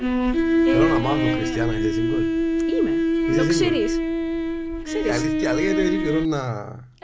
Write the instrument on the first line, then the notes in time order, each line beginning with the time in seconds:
viola
0.00 B3
0.34 E4
1.03 D#4
1.40 E4
4.85 D#4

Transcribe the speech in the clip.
Θέλω να Ε, μάθω, Χριστιανά, είσαι συγκόλ. Είμαι. Είσαι το single; ξέρεις. Η Ξέρεις. αλήθεια λέγεται έχει καιρό να